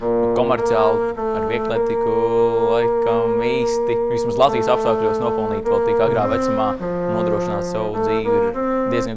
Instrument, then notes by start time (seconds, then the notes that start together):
bassoon
0.00 A#2
0.56 A#3
1.16 A3
1.73 A#3
4.46 A3
5.64 A#3
6.19 C4
6.79 F3
7.92 A3
8.24 A#3
8.53 C4